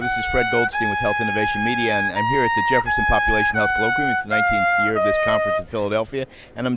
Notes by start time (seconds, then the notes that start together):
0.00 F#5
0.72 G#5
2.14 A#5
2.85 G#5
3.54 F#5
4.29 F5
4.94 D#5